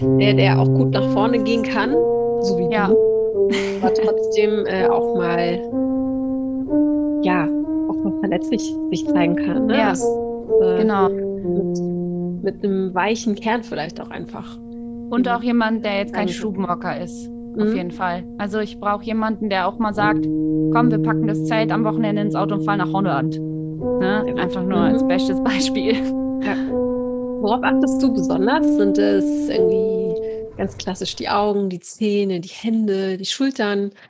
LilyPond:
\new Staff \with { instrumentName = "tuba" } { \time 4/4 \tempo 4 = 63 c4 c'4 ais4 a8 g8 | a4 ais4 c'4 d'4 | dis'4. d'8 c'8 ais8 a8 g8 | f4 ais2.~ |
ais1~ | ais4 dis2.~ | dis4 b4 c'2 | b4 c'4 d'4 a4 | }